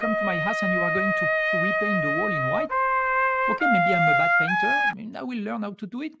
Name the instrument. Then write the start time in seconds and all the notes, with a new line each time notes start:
trumpet
0.00 D#5
2.69 C5
3.60 F5
4.47 G#5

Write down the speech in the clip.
come to my house and you are going to, to repaint the wall in white. Okay, maybe I'm a bad painter. I, mean, I will learn how to do it.